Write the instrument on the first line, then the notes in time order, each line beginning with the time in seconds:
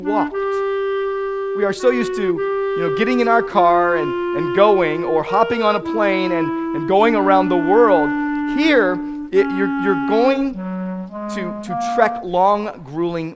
clarinet
0.00 D4
0.30 G4
1.76 F#4
2.34 G4
3.52 F4
5.23 A#4
5.81 E4
6.96 D4
9.32 C#4
10.50 F#3
11.08 G#3
11.65 A#3